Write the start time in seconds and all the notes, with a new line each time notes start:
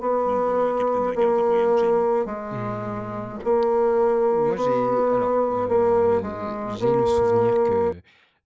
0.00 B3
1.15 A#3
2.25 G#3
3.44 A#3
4.55 B3
5.68 A#3
6.21 G#3
6.79 A#3